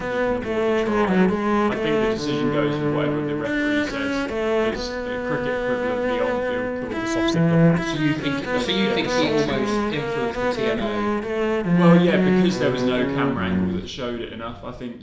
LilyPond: \new Staff \with { instrumentName = "cello" } { \time 4/4 \tempo 4 = 139 b4 a4 gis8 fis8 gis4 | a4 d2. | d'4 cis'4 a4 b4~ | b1 |
e'4 e4 e'8 dis'8 cis'8 b8 | ais4 b8 a8 gis4 ais4 | b8 a8 gis4 a4 f4 | fis4 b,4 cis4 fis,4 | }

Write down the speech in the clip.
he can award the try, or I think the decision goes with whatever the referee says as a cricket equivalent, the on-field call. The soft signal. So you think The- so you yeah, think he soft almost influenced the TMO Well, yeah, because there was no camera angle that showed it enough. I think